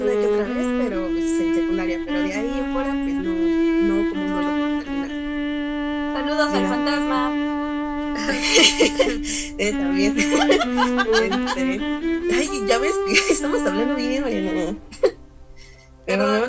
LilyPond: \new Staff \with { instrumentName = "viola" } { \time 4/4 \tempo 4 = 130 gis4 b4 e'2~ | e'8 d'8 cis'2 e'4~ | e'4 d'4. cis'8 d'4~ | d'1~ |
d'1~ | d'4 cis'4 d'4 b4 | a8 b8 c'8 d'8 e'8 f'8 g'4~ | g'4 d'2 dis'4 | }